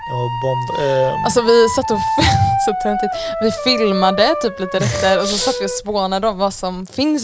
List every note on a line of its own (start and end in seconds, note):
0.00 0.88 A#5
0.88 1.33 A5
1.35 1.45 A#5
1.45 1.78 B5
1.81 2.25 A5
2.25 2.68 G5
2.68 3.12 F#5
3.12 3.56 E5
3.56 4.44 D5
4.44 4.89 C#5
4.89 5.34 D5
5.38 5.83 B4